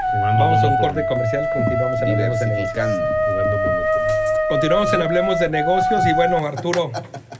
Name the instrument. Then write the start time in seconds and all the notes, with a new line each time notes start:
flute
0.00 F#5
0.93 E5
2.74 D#5
5.02 E5
5.50 F#5